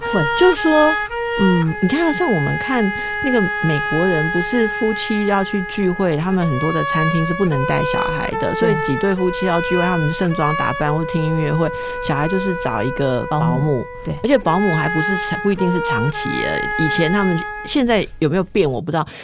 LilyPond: \new Staff \with { instrumentName = "oboe" } { \time 4/4 \tempo 4 = 108 ais'4 gis'4 ais'4 gis'4~ | gis'1~ | gis'2.~ gis'8 cis''8~ | cis''4. b'4. a'4~ |
a'8 b'2 cis''4 b'8~ | b'1~ | b'2 gis'2 | ais'4 gis'2. | }